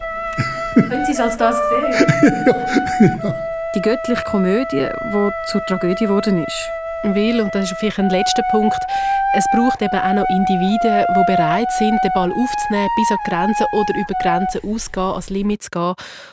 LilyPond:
\new Staff \with { instrumentName = "flute" } { \time 4/4 \tempo 4 = 132 e''2 fis''8 e''8 d''4 | e''4 fis''2 e''4~ | e''1~ | e''1~ |
e''4. fis''2 g''8~ | g''4. fis''2 f''8~ | f''4. fis''4. gis''4 | ais''4 gis''2 fis''4 | }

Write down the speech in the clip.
Können Sie es als das sehen? ja. ja die göttliche Komödie, die zur Tragödie geworden ist. Weil, und das ist vielleicht ein letzter Punkt, es braucht eben auch noch Individuen, die bereit sind, den Ball aufzunehmen, bis an Grenzen oder über Grenzen auszugehen, ans Limit zu gehen,